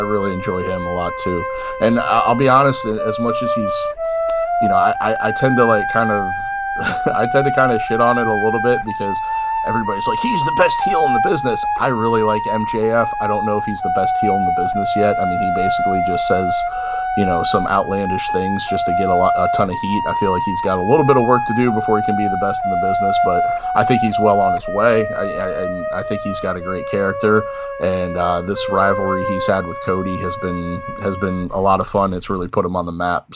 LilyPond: \new Staff \with { instrumentName = "flute" } { \time 4/4 \tempo 4 = 61 c''2. d''4 | e''8 f''8 g''2 fis''4 | g''4 a''4 ais''4 g''8 gis''8 | ais''4 gis''4 fis''4 f''4~ |
f''4 fis''4 gis''4 f''4 | ais''4 gis''4 fis''4 f''4 | fis''8 f''8 dis''2 cis''4~ | cis''4 c''4 cis''2 | }